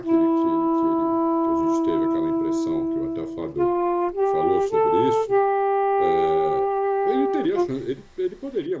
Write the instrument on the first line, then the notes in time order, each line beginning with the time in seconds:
saxophone
0.00 E4
3.52 F4
4.12 G4
4.68 A4
5.26 G4
7.52 F4